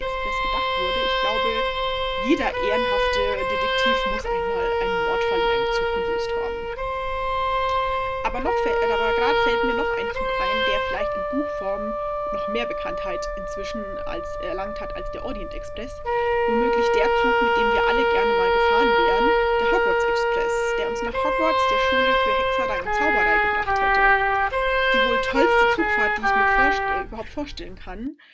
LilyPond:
\new Staff \with { instrumentName = "oboe" } { \time 4/4 \tempo 4 = 71 c''2. b'4 | c''4 ais'2. | c''2 ais'2 | c''4 d''2.~ |
d''2. ais'4~ | ais'1~ | ais'4 c''2 gis'4 | g'4 c''4 ais'8 gis'8 g'4 | }